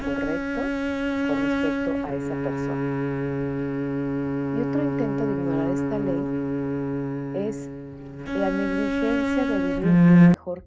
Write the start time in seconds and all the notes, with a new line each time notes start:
0.00 C#4
2.09 C#3
8.26 C#4
9.82 F3